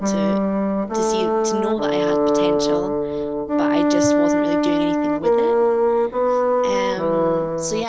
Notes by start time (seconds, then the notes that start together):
0.00 G3
0.89 A3
1.76 D3
3.47 D4
5.22 A#3
6.11 B3
6.96 E3